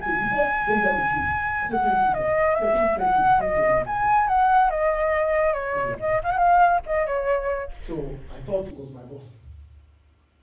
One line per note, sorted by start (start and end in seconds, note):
0.00 1.71 G#5
1.71 2.14 F#5
2.14 2.55 D#5
2.55 2.98 E5
2.98 3.40 F#5
3.40 3.83 D#5
3.86 4.27 G#5
4.27 4.70 F#5
4.70 5.53 D#5
5.53 5.96 C#5
6.00 6.21 D#5
6.23 6.31 F5
6.31 6.37 F#5
6.37 6.80 F5
6.86 7.06 D#5
7.06 7.71 C#5